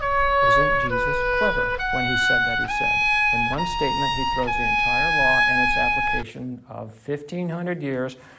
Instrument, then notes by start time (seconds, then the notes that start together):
oboe
0.00 C#5
0.90 B4
1.78 F#5
2.67 G#5
3.57 A#5
4.47 G#5